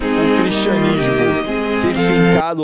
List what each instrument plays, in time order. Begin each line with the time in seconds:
0.00 cello G#3, viola C4, violin D#4 G#4
0.48 cello G3, viola A#3, violin D#5
0.73 violin F4
0.96 cello D#3, violin G4
1.45 cello G#3, viola C4, violin G#4
1.94 cello F3, violin A4 F5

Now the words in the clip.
o cristianismo ser fincado